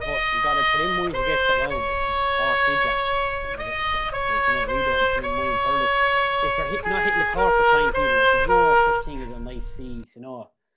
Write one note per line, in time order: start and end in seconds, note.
0.00 1.09 D#5
1.13 1.68 C5
1.69 3.58 C#5
3.58 4.12 D#5
4.12 4.67 C#5
4.67 5.21 C5
5.22 6.83 C#5
6.83 7.37 G#4
7.37 7.91 A#4
7.93 8.48 C5
8.48 9.02 A#4